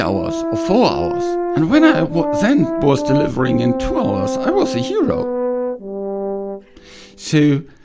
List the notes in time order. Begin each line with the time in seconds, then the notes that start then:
0.00 E4
0.80 F4
1.67 C4
2.08 D4
2.50 E4
2.91 D4
3.33 C4
4.99 B3
5.79 G3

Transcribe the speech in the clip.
hours or four hours. And when I then was delivering in two hours, I was a hero. So